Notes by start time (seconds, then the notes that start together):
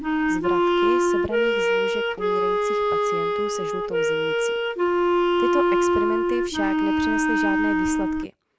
0.00 D#4
0.40 F4
1.29 A#4
2.18 G#4
3.89 A#4
4.76 F4
6.51 D#4